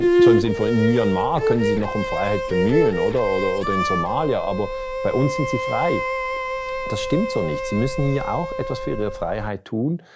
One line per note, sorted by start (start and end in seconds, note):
0.00 0.45 F4
0.46 1.36 A#4
1.38 1.58 A4
1.58 1.80 A#4
1.84 2.50 C5
2.50 2.69 A#4
2.69 2.91 A4
2.91 3.14 A#4
3.17 3.62 C5
3.62 4.06 D5
4.06 9.47 C5